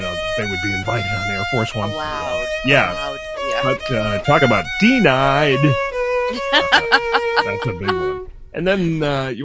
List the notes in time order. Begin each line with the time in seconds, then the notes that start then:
0.00 D#5
0.41 F#5
0.85 F5
1.71 D#5
3.36 C#5
3.79 D#5
4.24 F5
4.64 F#5
5.07 D#5
5.50 C#5
5.92 B4
6.35 C#5
6.74 A#4
7.83 F#4